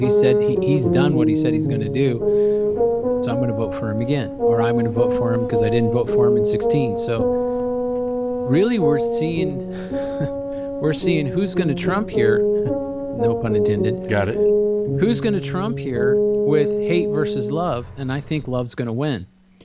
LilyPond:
\new Staff \with { instrumentName = "tuba" } { \time 4/4 \tempo 4 = 109 gis4 fis8 f8 dis4 cis4 | gis4 ais8 b8 cis'2 | ais4 b4 ais4 gis4 | ais4 b2. |
ais4 fis4 cis'2 | fis4 f8 fis8 gis4 cis'4 | ais8 gis8 fis4 gis4 cis4~ | cis4 gis2. | }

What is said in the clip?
He said he, he's done what he said he's going to do. So I'm going to vote for him again, or I'm going to vote for him because I didn't vote for him in 16. So, really, we're seeing we're seeing who's going to trump here. no pun intended. Got it? Who's going to trump here with hate versus love? And I think love's going to win.